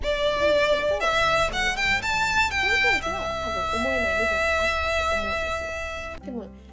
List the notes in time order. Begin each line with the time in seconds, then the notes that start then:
0.03 D5
0.99 E5
1.52 F#5
1.76 G5
2.02 A5
2.50 G5
3.02 E5